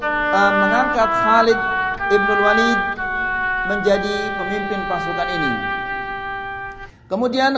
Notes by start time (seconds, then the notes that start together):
0.00 D4
0.98 E4
1.48 F#4
1.98 G4
2.96 F#4
3.91 G4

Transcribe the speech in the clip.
uh, mengangkat Khalid ibnul Walid menjadi pemimpin pasukan ini. Kemudian